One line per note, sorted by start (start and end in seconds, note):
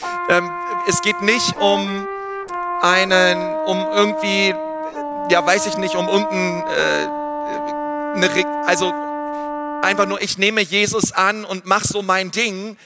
0.02 1.56 F4
1.56 1.85 D4
1.85 2.47 G4
2.47 3.08 F4
3.08 4.93 D#4
4.93 5.54 D4
5.54 6.78 D#4
6.80 10.21 D4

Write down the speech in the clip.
Ähm, es geht nicht um einen, um irgendwie, ja, weiß ich nicht, um irgendein, äh, eine, also einfach nur, ich nehme Jesus an und mach so mein Ding.